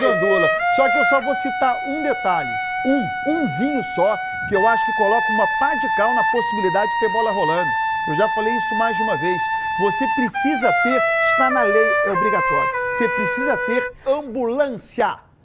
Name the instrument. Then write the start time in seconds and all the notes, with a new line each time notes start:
trumpet
0.00 D#5
0.59 F5
1.21 F#5
4.54 A5
6.35 A#5
7.56 A5
10.33 G5
10.61 F5
10.90 E5
11.50 D5
12.14 C5
12.72 B4